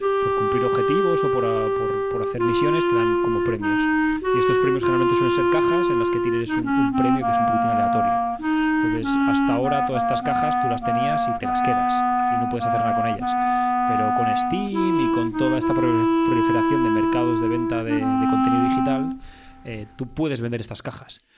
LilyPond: \new Staff \with { instrumentName = "clarinet" } { \time 4/4 \tempo 4 = 100 g'1 | f'2 dis'4 fis'4 | f'2~ f'8. dis'16 cis'8 c'8 | ais2 dis'4 cis'4 |
b8 ais8 b4 ais4 b4~ | b4 ais4 b2~ | b8 e'4 dis'8 e'2~ | e'4.~ e'16 d'16 c'2 | }